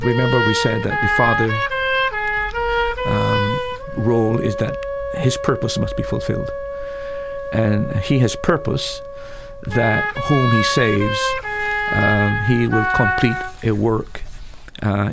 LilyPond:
\new Staff \with { instrumentName = "oboe" } { \time 4/4 \tempo 4 = 142 ais'2 gis'4. cis''8 | c''4 gis'4 ais'4 b'4~ | b'4 cis''2.~ | cis''1~ |
cis''1~ | cis''2. gis'4 | cis''2 c''4 gis'4~ | gis'2 fis'2 | }